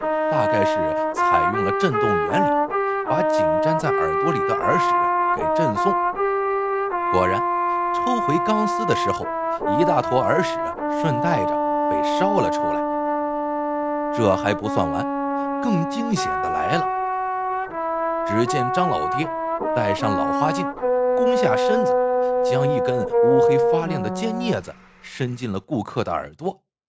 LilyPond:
\new Staff \with { instrumentName = "trombone" } { \time 4/4 \tempo 4 = 78 dis'4. f'8 g'8 gis'8 d'8 g'8 | dis'4 g'4 f'4 dis'8 f'8 | g'4 f'2. | e'8 d'8 e'4 d'2~ |
d'2. cis'4~ | cis'4 fis'2 e'4 | fis'4 e'8 dis'8 cis'4 b4~ | b2 ais4 fis4 | }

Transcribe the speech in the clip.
大概是采用了震动原理，把紧粘在耳朵里的耳屎给震松。果然，抽回钢丝的时候，一大坨耳屎顺带着被烧了出来。这还不算完，更惊险的来了。只见张老爹。戴上老花镜，弓下身子，将一根乌黑发亮的尖镊子伸进了顾客的耳朵，